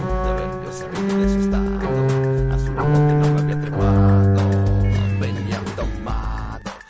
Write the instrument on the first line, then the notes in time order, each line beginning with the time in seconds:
double bass
0.00 F#3
0.94 G3
1.85 C3
2.81 D3
3.74 G2